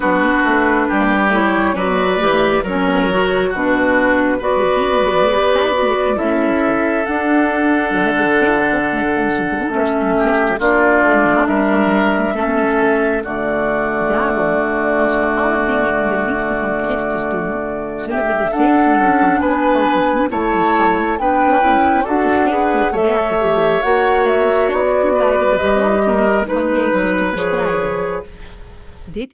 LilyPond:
<<
  \new Staff \with { instrumentName = "flute" } { \time 4/4 \tempo 4 = 68 b'4. cis''8 d''4 cis''4 | b'4 d''2 e''4 | fis''2. e''4 | d''4 e''2 d''4~ |
d''1~ | d''8 e''8 fis''4 gis''4 a''4 | g''4 fis''4 e''4 fis''8 e''8 | d''4 dis''4 b'4 cis''4 | }
  \new Staff \with { instrumentName = "oboe" } { \time 4/4 fis'4 g'4 b'4 ais'4 | fis'4 b'2 a'4~ | a'2.~ a'8 g'8 | f'4 ais'4 a'4 fis'4~ |
fis'1~ | fis'8 g'8 a'4 b'4 cis''4 | b'4 a'8 b'8 cis''2~ | cis''8 b'4 ais'8 b'2 | }
  \new Staff \with { instrumentName = "clarinet" } { \time 4/4 d'4. e'8 fis'8 g'8 cis'8 fis'8 | d'4 fis'4 g'8 fis'8 e'4 | d'2. cis'4 | d'2 cis'4 a4~ |
a1~ | a4 d'2 e'4 | d'8 e'8 fis'8 gis'8 a'8 g'8 fis'4~ | fis'4 g'4 dis'4 gis'4 | }
  \new Staff \with { instrumentName = "bassoon" } { \time 4/4 b8 a8 g4 fis8 e8 fis4 | b,4 b2 cis'4 | d'4 d2 a4 | ais8 a8 g4 a4 d4~ |
d1~ | d4 d'8 cis'8 b4 a4 | b8 cis'8 d'4 a4 ais4 | b4 g4 gis8 fis8 f4 | }
>>